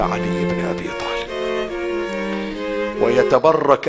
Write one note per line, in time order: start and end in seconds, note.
0.00 0.83 F3
0.00 1.27 F4
0.00 0.83 A4
0.00 0.84 C5
0.83 1.27 A#3
0.83 1.25 A#4
0.83 1.26 C#5
1.26 1.68 A3
1.26 1.68 F#4
1.26 1.68 C5
1.26 1.68 D#5
1.68 1.89 A#3
1.68 2.10 F4
1.68 2.53 A#4
1.68 2.53 C#5
1.90 2.07 G#3
2.07 2.49 G3
2.07 2.93 D#4
2.53 3.37 G#3
2.53 2.96 G#4
2.53 2.94 C5
2.93 3.36 F#4
2.93 3.36 G#4
2.93 3.37 C5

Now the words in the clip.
علي بن أبي طالب. ويتبرك